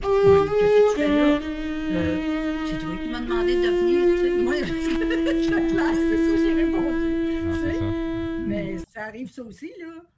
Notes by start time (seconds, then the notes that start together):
0.02 G4
0.47 G#4
0.96 D4
1.40 D#4
3.26 F4
4.66 E4